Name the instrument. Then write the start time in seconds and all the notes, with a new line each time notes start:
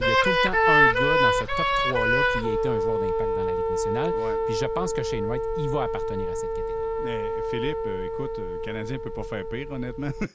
oboe
0.01 C5
0.24 B4
0.52 A4
0.94 B4
1.48 C#5
1.94 B4
2.41 A4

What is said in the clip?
Il y a tout le temps un gars dans ce top 3-là qui a été un joueur d'impact dans la Ligue nationale. Puis je pense que Shane Wright, il va appartenir à cette catégorie. Mais Philippe, euh, écoute, euh, le Canadien peut pas faire pire, honnêtement.